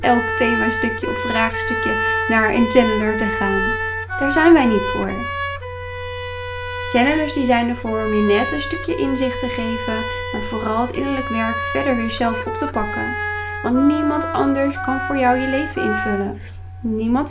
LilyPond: \new Staff \with { instrumentName = "oboe" } { \time 4/4 \tempo 4 = 118 a'2 b'4 a'4~ | a'4 b'4 a'2 | fis'4 b'4 cis''4 b'4~ | b'2.~ b'8 cis''8~ |
cis''4. b'2~ b'8~ | b'4. cis''2~ cis''8 | b'8 a'8 gis'2 e'4~ | e'4 fis'4 gis'4 fis'4 | }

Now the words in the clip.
elk thema-stukje of vraagstukje naar een channeler te gaan. Daar zijn wij niet voor. Channelers die zijn ervoor om je net een stukje inzicht te geven, maar vooral het innerlijk werk verder weer zelf op te pakken. Want niemand anders kan voor jou je leven invullen. Niemand